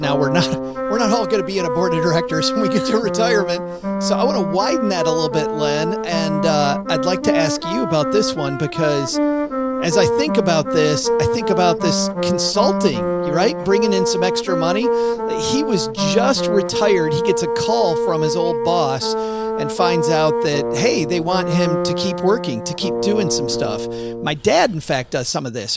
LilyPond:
\new Staff \with { instrumentName = "bassoon" } { \time 4/4 \tempo 4 = 79 c4 c'4 b4 c'4 | f4 g4 c'8 b8 a4 | g4 c'8 d'8 e'8 c'8 f'8 e'8 | d'8 c'8 ais8 g8 c'8 ais8 a8 g8 |
f8 g8 f4 ais4 c'8 ais8 | a4 g8 f8 ais2~ | ais4 a4 ais4 ais,4 | f2 ais,2 | }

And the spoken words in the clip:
Now we're not we're not all going to be on a board of directors when we get to retirement. So I want to widen that a little bit, Len, and uh, I'd like to ask you about this one because as I think about this, I think about this consulting, right? Bringing in some extra money. He was just retired. He gets a call from his old boss and finds out that, hey, they want him to keep working, to keep doing some stuff. My dad, in fact, does some of this.